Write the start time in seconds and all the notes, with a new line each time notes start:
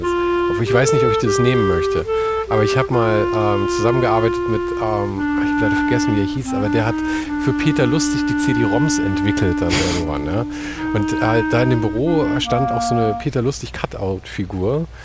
0.01 F4
0.64 G4
0.82 A4
1.24 G4
2.04 A4
2.47 G4
2.90 F4
5.14 D4
6.43 C4
6.62 D4
6.82 D#4
7.24 D4
10.75 D#4
12.02 D4
12.42 A#3